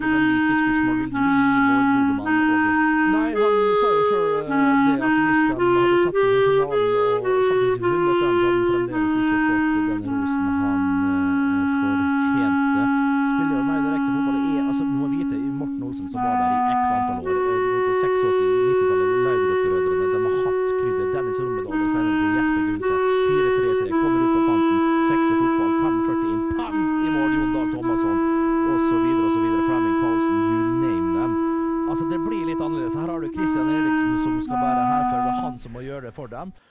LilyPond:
\new Staff \with { instrumentName = "clarinet" } { \time 4/4 \tempo 4 = 54 dis'4 cis'4 dis'4 gis'4 | cis'8 dis'8 f'8 g'8 gis'8 fis'8 f'4 | dis'4 cis'2.~ | cis'2~ cis'8 b4 fis'8~ |
fis'2.~ fis'8 dis'8~ | dis'8 fis'4 e'2~ e'8 | dis'4 e'2.~ | e'2 dis'4 b4 | }